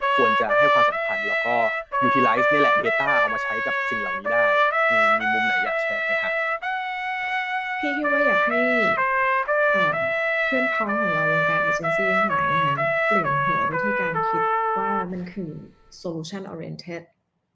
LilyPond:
\new Staff \with { instrumentName = "trumpet" } { \time 4/4 \tempo 4 = 127 cis''4 d''4 e''2 | cis''4 d''4 e''8 d''8 cis''4~ | cis''4 d''4 e''4 fis''4 | e''2 fis''2~ |
fis''4 d''4 e''4 c''4 | d''4 e''2 d''4~ | d''4 e''4 cis''4 e''4 | cis''4 b'4 a'2 | }